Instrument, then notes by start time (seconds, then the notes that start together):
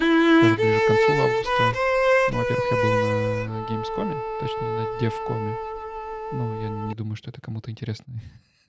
violin
0.00 E4
0.57 A4
1.44 B4
1.74 C5
2.32 B4
3.47 A4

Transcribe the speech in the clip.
даже ближе к концу августа, ну, во-первых, я был на Gamescom, точнее, на DevCom. Ну, я не думаю, что это кому-то интересно